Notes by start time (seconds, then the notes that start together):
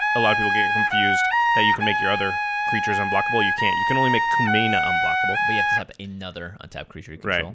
0.00 G#5
0.90 F#5
1.31 A#5
1.80 G#5
3.57 A#5
4.47 F#5
5.34 G#5